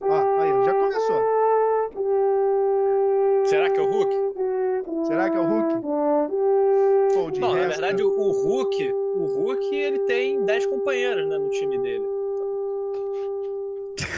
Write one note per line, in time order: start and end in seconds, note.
0.01 0.93 G4
0.93 1.90 A4
1.95 4.35 G4
4.35 4.83 F#4
4.87 5.82 E4
5.82 6.28 D4
6.28 7.25 G4
7.28 7.73 F#4
7.73 14.02 G4